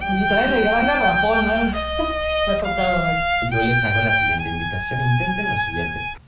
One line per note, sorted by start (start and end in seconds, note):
0.00 1.73 G5
1.73 2.61 D#5
2.64 3.51 F5
3.51 4.39 G5
4.39 6.15 G#5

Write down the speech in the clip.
Y traen el gran garrafón, ¿no? Me ha tocado Yo les hago la siguiente invitación, intenten lo siguiente.